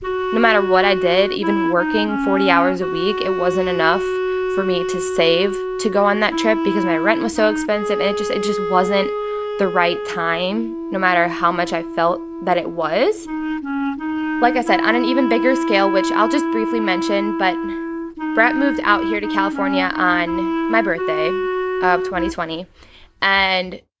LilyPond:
\new Staff \with { instrumentName = "clarinet" } { \time 4/4 \tempo 4 = 86 fis'2 e'8 dis'8 cis'4 | fis'1~ | fis'4 e'4. dis'8 gis'4~ | gis'2. e'4~ |
e'2. dis'8 cis'8 | dis'4 e'2.~ | e'2 dis'4 e'8 dis'8 | cis'8 dis'8 e'4 fis'4.~ fis'16 e'16 | }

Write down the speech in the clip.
no matter what I did, even working 40 hours a week, it wasn't enough for me to save to go on that trip because my rent was so expensive and it just it just wasn't the right time no matter how much I felt that it was. Like I said, on an even bigger scale, which I'll just briefly mention, but Brett moved out here to California on my birthday of 2020 and